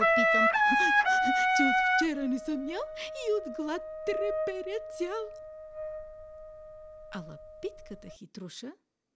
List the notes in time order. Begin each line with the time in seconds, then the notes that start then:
0.00 E5
0.52 G#5
1.04 F#5
2.03 D#5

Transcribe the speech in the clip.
опитам, че от вчера не съм ял и от глад треперя цял. Ала питката хитруша